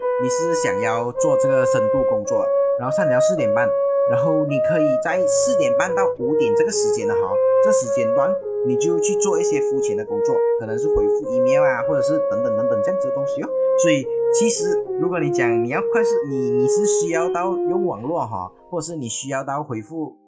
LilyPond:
\new Staff \with { instrumentName = "horn" } { \time 4/4 \tempo 4 = 107 b'2 c''2 | cis''4 dis''4 cis''2 | dis''4 cis''4. b'8 ais'4 | gis'8 ais'8 c''4 cis''4 gis'4~ |
gis'2 ais'4 gis'4 | c''4 cis''2. | c''4 ais'4 gis'8 fis'8 f'4 | ais'4 gis'4. fis'8 f'4 | }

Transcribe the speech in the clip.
你是想要做这个深度工作，然后三点到四点半，然后你可以在四点半到五点这个时间的哈，这时间段你就去做一些肤浅的工作，可能是回复 email 啊，或者是等等等等这样子的东西哦。所以其实如果你讲你要快速，你你是需要到用网络哈，或者是你需要到回复。